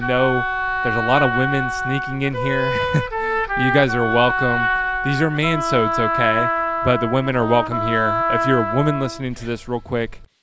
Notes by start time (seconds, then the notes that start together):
0.00 F#4
2.33 B4
3.10 A4
3.48 G4
3.86 F#4
5.41 E4
7.32 D#4
7.69 E4